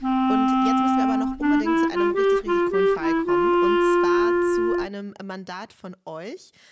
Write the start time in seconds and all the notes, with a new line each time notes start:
0.00 C4
1.38 D4
1.62 E4
1.92 F4
2.13 G4
2.45 F4
2.70 G4
2.99 E4
3.24 F4